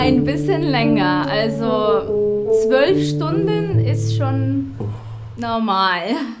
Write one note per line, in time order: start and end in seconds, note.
0.00 0.81 D3
0.81 1.22 D4
1.23 1.64 C#4
1.64 1.83 B3
1.83 2.04 A3
2.06 2.45 G#3
2.45 2.87 A3
2.87 3.28 D3
3.28 3.69 E3
3.71 4.54 A2